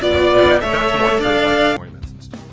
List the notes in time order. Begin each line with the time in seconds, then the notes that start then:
0.00 B3 F4 D5
0.60 A3 A4 C#5 E5
1.18 D4 D5 F5